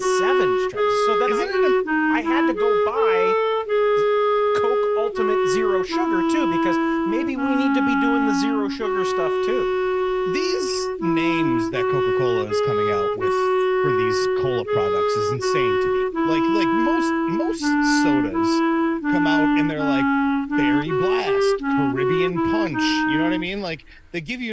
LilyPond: \new Staff \with { instrumentName = "clarinet" } { \time 4/4 \tempo 4 = 82 fis'4 gis'4 fis'8 dis'8 e'8 gis'8 | a'4 gis'2 fis'4 | e'2 cis'2 | fis'2. e'4 |
fis'4 gis'4 fis'2 | gis'4 fis'4 e'2 | d'4 e'4 d'4 cis'4 | d'8 fis'8 g'8 cis'8 fis'8 e'8 dis'4 | }